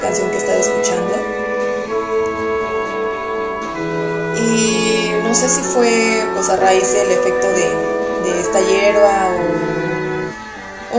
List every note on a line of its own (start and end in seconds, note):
0.00 1.88 G#3
0.00 1.88 B3
0.00 1.87 B4
0.00 0.94 E5
0.96 1.88 D5
1.87 3.74 A3
1.87 4.68 E4
1.87 3.74 A4
1.87 3.74 C#5
3.74 4.68 E3
3.74 5.61 G#4
3.74 4.67 B4
4.67 5.62 F3
4.67 6.55 C#4
4.67 5.60 C#5
5.61 6.55 F#3
5.61 7.47 F#4
5.61 6.57 A4
6.55 8.42 B3
6.55 7.52 B3
6.55 8.43 D5
7.47 8.41 G#3
7.47 9.34 E4
8.41 9.34 A3
8.41 9.83 A3
8.41 9.36 C#5
9.36 10.30 D#3
9.36 10.32 F#4
9.36 10.30 B4
9.84 10.31 F#3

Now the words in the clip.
canción que estaba escuchando. Y no sé si fue pues a raíz del efecto de, de esta hierba o,